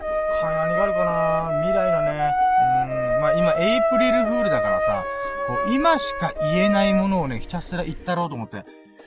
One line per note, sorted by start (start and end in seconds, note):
0.00 1.41 D#5
1.42 2.12 E5
2.14 2.85 F#5
2.86 3.54 D#5
3.54 4.24 E5
4.24 4.93 D#5
4.93 6.34 C#5
6.35 7.05 D#5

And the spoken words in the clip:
他に何があるかな？未来のね。うーん。まあ、今、エイプリルフールだからさ、こう、今しか言えないものをね、ひたすら言ったろうと思って。